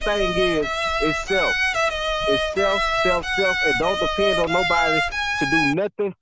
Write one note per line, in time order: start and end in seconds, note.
0.01 0.62 D#5
0.62 1.25 E5
1.27 1.74 F#5
1.74 1.89 E5
1.89 2.53 D#5
2.56 3.20 E5
3.22 3.82 F#5
3.82 4.46 D#5
4.46 5.10 F5
5.11 5.74 G#5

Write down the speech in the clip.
thing is it's self. It's self, self, self. It don't depend on nobody to do nothing